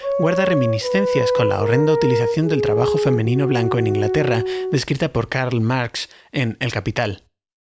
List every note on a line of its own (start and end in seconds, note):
0.00 0.80 C#5
0.81 1.58 B4
1.58 2.38 A#4
2.41 3.21 G#4
3.23 4.83 F#4